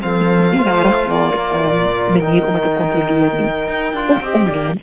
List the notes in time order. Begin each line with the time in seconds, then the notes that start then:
0.00 F3 C4 A4 F5
0.57 A3 F4 C5
1.10 A#3 A#4 D5
1.64 A#2
2.19 D#3 D#4 G5
3.67 D#4
3.93 D4 F4
4.20 C4 G4 D#5
4.47 A#3 D5